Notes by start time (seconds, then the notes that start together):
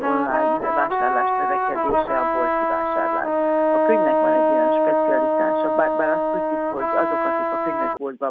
0.00 C#4
0.31 D#4
0.62 E4
0.90 F#4
1.74 E4
1.91 D#4
2.06 E4
3.23 D#4
6.79 E4